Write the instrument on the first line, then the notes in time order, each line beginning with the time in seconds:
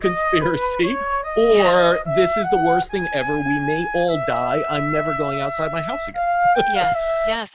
flute
0.01 D#5
0.40 B4
0.82 C#5
1.23 D#5
2.05 E5
2.43 F#5
2.89 G#5
4.07 E5
6.14 F5
6.55 G5
6.75 F5
6.94 E5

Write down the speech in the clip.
conspiracy, or yeah. this is the worst thing ever. We may all die. I'm never going outside my house again yes, yes,